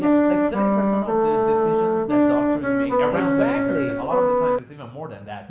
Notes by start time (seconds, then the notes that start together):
0.00 D4
0.53 G3
1.05 A3
2.07 D4
2.61 C#4
2.89 B3
3.12 C#4
4.09 B3